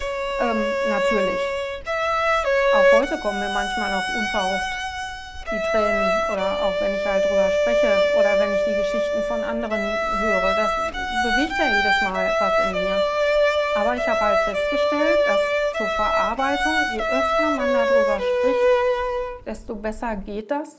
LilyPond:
\new Staff \with { instrumentName = "violin" } { \time 4/4 \tempo 4 = 99 cis''2. e''4 | cis''4 fis''2.~ | fis''4 e''4. d''4.~ | d''1 |
e''2 fis''4 g''4 | e''4 d''2 e''4 | d''2 e''4 fis''4 | e''4 cis''4 b'2 | }